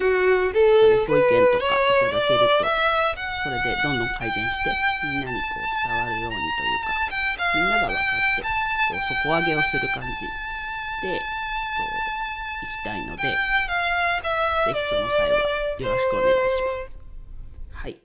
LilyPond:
\new Staff \with { instrumentName = "violin" } { \time 4/4 \tempo 4 = 114 fis'4 a'4 b'4 cis''4 | d''4 e''4 fis''2 | g''2 a''2 | ais''4 a''8 g''8 f''4 g''4 |
a''4 g''2 a''4~ | a''1~ | a''4 g''4 f''4 e''4 | d''2 c''2 | }